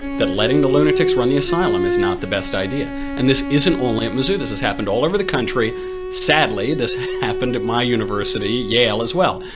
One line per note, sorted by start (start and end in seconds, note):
0.00 0.36 C#4
0.36 1.45 F#4
1.45 2.18 F4
2.18 5.11 C#4
5.12 9.50 F#4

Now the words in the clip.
that letting the lunatics run the asylum is not the best idea. And this isn't only at Mizzou, this has happened all over the country. Sadly, this happened at my university, Yale, as well.